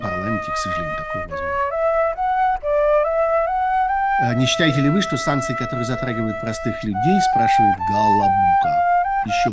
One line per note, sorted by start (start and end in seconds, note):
0.00 1.29 D#5
1.29 1.71 C#5
1.71 2.14 E5
2.14 2.58 F#5
2.62 3.04 D5
3.04 3.46 E5
3.46 3.88 F#5
3.88 4.29 G5
4.29 6.88 E5
6.92 7.32 F#5
7.32 7.75 G5
7.78 8.21 A5
8.21 8.63 G5
8.63 9.03 F5
9.03 9.25 G5
9.27 9.48 F5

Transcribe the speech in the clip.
парламенте, к сожалению, такое возможно. Э, не считаете ли вы, что санкции, которые затрагивают простых людей, спрашивает Галабука, еще